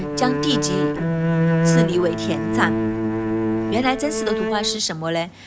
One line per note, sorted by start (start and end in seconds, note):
0.00 0.95 D3
0.99 1.91 E3
1.91 3.82 A2
3.84 4.77 A3